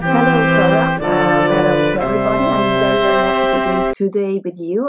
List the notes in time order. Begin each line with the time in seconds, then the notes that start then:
0.00 E3 C4 G4 C5
0.98 D3 F3 A4 D5
1.49 B4
1.97 C3 G3 C5 E5
2.96 C4 G4